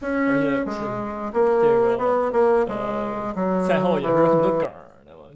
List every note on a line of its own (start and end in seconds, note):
0.01 0.65 C#4
0.65 1.32 G#3
1.33 1.98 A#3
1.98 2.31 B3
2.32 2.65 A#3
2.68 3.34 G#3
3.35 4.02 F#3
4.02 4.65 E3